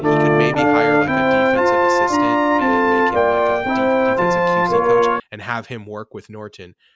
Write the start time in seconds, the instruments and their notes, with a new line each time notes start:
0.00 tuba D3, trombone A3, horn F4, trumpet D5
0.53 trombone D4, tuba D4, horn A4, trumpet F5
1.05 tuba C4, trombone E4, horn C5, trumpet G5
1.54 trombone F4, tuba F4, trumpet A5
2.09 tuba D4, horn D5, trumpet A#5
2.59 tuba C4, horn A4, trumpet A5
3.12 tuba A#3, horn D5, trumpet G5
3.65 tuba C4, trombone E4, horn C5
4.16 tuba F3, trombone F4, trumpet A5
4.67 tuba A#3, horn A#4, trumpet C#5